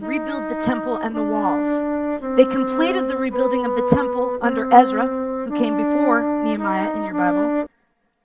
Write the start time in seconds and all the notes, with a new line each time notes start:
0.00 D#4
1.13 D4
2.20 C4
3.30 B3
4.40 C4
5.48 D4
6.58 D#4
7.11 D4